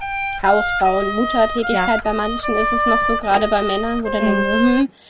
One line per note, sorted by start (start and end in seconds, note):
0.00 0.40 G5
0.45 0.83 F5
0.83 1.61 D#5
1.61 2.01 F5
2.04 2.42 D#5
2.42 3.22 D5
3.22 4.02 D#5
4.04 4.84 C5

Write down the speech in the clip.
Hausfrauen, Muttertätigkeit ja. bei manchen ist es noch so, gerade bei Männern, wo dann mhm. denken so, hm,